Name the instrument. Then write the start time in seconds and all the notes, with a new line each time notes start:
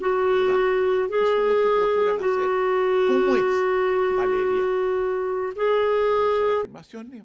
clarinet
0.00 F#4
1.09 G#4
2.19 F#4
5.55 G#4